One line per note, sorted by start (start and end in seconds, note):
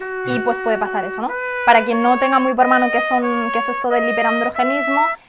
0.00 1.26 F#4
1.28 1.91 B4
1.91 2.55 C#5
2.58 3.22 D#5
3.22 3.86 C#5
3.89 4.54 D#5
4.54 5.15 E5